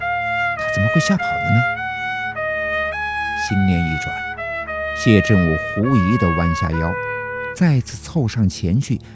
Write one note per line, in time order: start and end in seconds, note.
0.00 0.56 F5
0.56 1.15 D#5
1.18 1.76 F5
1.76 2.34 F#5
2.35 2.92 D#5
2.92 3.49 G#5
3.49 4.36 F#5
4.37 4.66 E5
4.66 5.83 D#5
5.83 6.71 C#5
6.71 7.59 B4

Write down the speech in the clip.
他怎么会吓跑了呢？心念一转，谢振武狐疑地弯下腰，再次凑上前去，